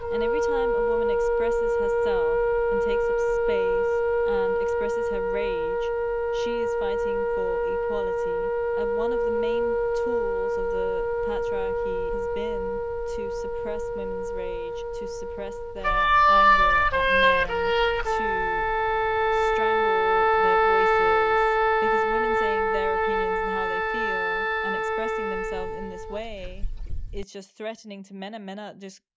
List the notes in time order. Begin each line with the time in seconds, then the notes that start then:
0.00 A#4
15.83 D5
16.91 C5
17.48 A#4
18.05 A4